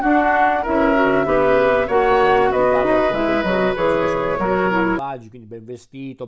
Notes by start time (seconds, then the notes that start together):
0.00 D4 F#4 F#5
0.62 C#4 E4 A#4 E5
0.94 F#4
1.25 B3 G4 B4
1.87 A#3 F#4 C#5 F#5
2.51 B3 B4 D#5
2.83 D#4
3.12 G#3 E4 E5
3.42 F#3 F#4 D#5
3.75 E3 G#4 C#5
4.38 F#3 F#4 A#4
4.70 E4